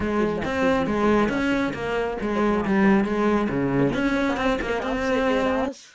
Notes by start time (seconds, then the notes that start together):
0.00 G#3
0.44 C4
0.86 G#3
1.28 C#4
1.73 A#3
2.21 G#3
2.65 G3
3.04 G#3
3.49 C#3
3.93 C#4
4.37 C4
4.61 A#3
4.82 C4